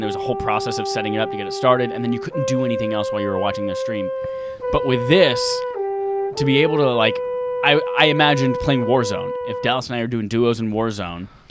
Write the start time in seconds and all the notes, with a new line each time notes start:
0.00 G4
2.31 C5
4.60 B4
5.74 G4
6.35 A4
6.91 B4